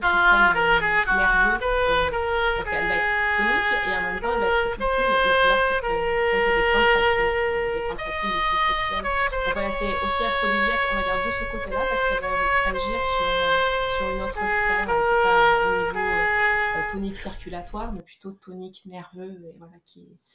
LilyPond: \new Staff \with { instrumentName = "oboe" } { \time 4/4 \tempo 4 = 113 f'4 ais'8 gis'8 fis'4 b'4 | ais'4 gis'2. | ais'4 c''2 ais'4~ | ais'2. dis''4~ |
dis''4 cis''8 c''8 cis''2~ | cis''2 c''4 cis''4 | c''2. gis'4 | ais'2 gis'2 | }